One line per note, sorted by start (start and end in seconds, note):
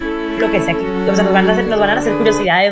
0.00 0.83 A3
0.00 1.63 C#4
0.00 0.81 E4
0.00 2.05 A4
0.81 1.66 F#3
0.81 2.04 F#4
1.64 2.47 D3
1.64 2.46 D4
2.05 2.47 G#4
2.05 2.46 B4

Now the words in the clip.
lo que sea que, o sea, nos van a hacer, nos van a hacer curiosidades,